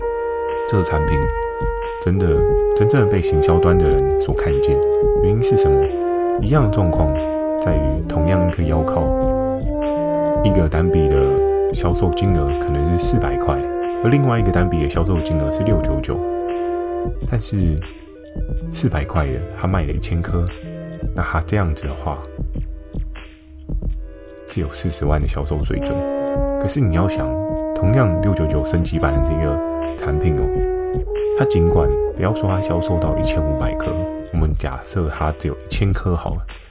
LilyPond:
\new Staff \with { instrumentName = "horn" } { \time 4/4 \tempo 4 = 56 ais'2 gis'4 g'4 | gis'4 g'8 f'8 dis'4. d'8 | c'4 d'4 g'4 f'4~ | f'2 dis'4 f'4 |
dis'1~ | dis'1 | cis'4 dis'2 e'4 | fis'4 gis'4 dis'2 | }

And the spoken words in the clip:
这个产品真的真正被行销端的人所看见，原因是什么？一样的状况在于同样一颗腰靠，一个单笔的销售金额可能是四百块，而另外一个单笔的销售金额是六九九，但是四百块的他卖了一千颗，那他这样子的话。是有四十万的销售水准，可是你要想，同样六九九升级版的这个产品哦，它尽管不要说它销售到一千五百颗，我们假设它只有一千颗好了，